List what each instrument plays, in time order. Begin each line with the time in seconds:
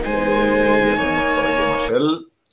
0.00 cello G#3, viola D#4, violin C5 G#5
0.97 cello A#3, violin C#5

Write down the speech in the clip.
Eh, ya tenemos por aquí a Marcel.